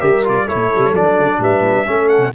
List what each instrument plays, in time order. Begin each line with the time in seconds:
0.00 tuba G3, trombone G4, horn A#4, trumpet E5
0.24 trombone F4, trumpet D5
0.44 tuba A3, trombone E4, horn A4, trumpet C#5
0.75 tuba G3
0.93 tuba F#3, trombone D4, trumpet D5
1.40 tuba G3, horn B4, trumpet E5
1.86 tuba A3, trombone C#4, horn A4
2.08 trumpet F#5